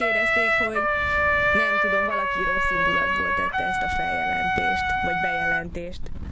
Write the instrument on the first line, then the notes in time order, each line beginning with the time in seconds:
trumpet
0.00 E5
0.74 D5
2.10 C#5
3.52 F#5